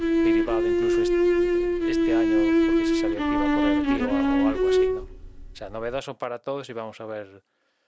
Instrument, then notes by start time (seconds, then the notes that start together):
viola
0.00 E4
0.48 F4
1.80 E4
3.17 D4
3.85 C#4
3.99 B3
4.08 C#4
4.55 F#4